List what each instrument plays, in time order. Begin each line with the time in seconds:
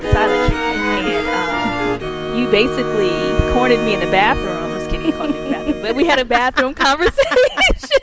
0.00 cello B3, viola D#4, violin G#4 D#5
0.27 violin F5
0.49 cello A#3, violin A#4 F#5
0.74 cello G#3, violin B4
1.00 cello A#3, violin G#4 F5
1.25 violin B4
1.47 viola D4, violin A#4
1.54 cello A#2
1.77 violin G#4
1.99 cello D#3, viola A#3, violin F#4 D#5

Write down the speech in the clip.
the silent treatment. And, um, you basically cornered me in the bathroom. I'm just kidding, you cornered me in the bathroom, but we had a bathroom conversation.